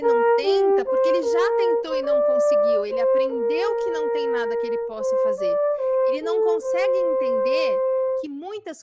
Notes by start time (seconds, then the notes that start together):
0.01 A#4
0.43 G4
0.85 C5
1.22 A#4
1.88 C5
2.03 D5
2.89 C5
3.29 A#4
4.97 C5
5.37 D5
5.78 C5
6.21 A4
6.61 C5